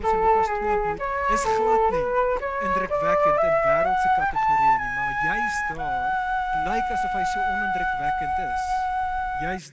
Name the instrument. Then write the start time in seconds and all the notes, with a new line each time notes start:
flute
0.02 A4
0.46 G#4
0.99 C#5
1.44 A4
1.90 B4
2.40 C#5
2.89 D5
3.37 E5
3.84 F#5
4.19 G5
4.33 A5
4.78 G#5
5.77 F#5